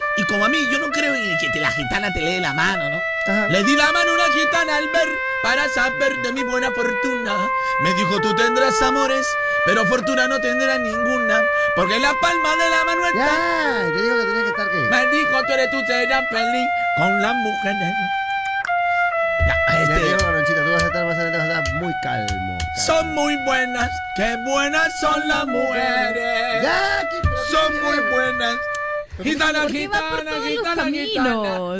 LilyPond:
\new Staff \with { instrumentName = "trumpet" } { \time 4/4 \tempo 4 = 66 d''4 e''4 fis''4 e''4 | d''4 c''2 b'4 | c''4 a'4 d''4 dis''4 | d''4 c''2 ais'4 |
d''4 e''4 f''4 g''4~ | g''8 f''8 e''4 d''4 e''4 | fis''1 | e''2 d''2 | }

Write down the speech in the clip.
Y como a mí, yo no creo en que te, la gitana te lee la mano, ¿no? Ajá. Le di la mano a una gitana al ver para saber de mi buena fortuna. Me dijo, tú tendrás amores, pero fortuna no tendrás ninguna. Porque la palma de la mano está. Ya, te digo que tenías que estar que... Me dijo, tú eres tú, serás feliz con las mujeres. Ya, Ya te este, digo, Carlonchito, tú vas a estar más adelante, vas a estar muy calmo. calmo. son muy buenas, qué buenas son las mujeres. Ya, ¿qué- pero qué son muy ver? buenas. Gitana, ¿Por qué va por gitana, gitana, gitana.